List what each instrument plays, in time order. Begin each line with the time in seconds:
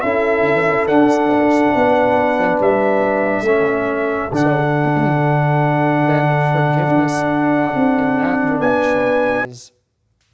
0.00 tuba C#4, trombone E4, horn A4, trumpet E5
0.87 tuba D4, trombone D4, trumpet F#5
1.74 tuba B3, horn B4
2.59 tuba G3, trumpet E5
3.41 tuba A3, trombone C#4, horn A4
4.31 tuba D3, trombone D4, trumpet F#5
6.87 tuba D4
7.75 tuba C4
8.60 tuba B3, horn B4, trumpet G#5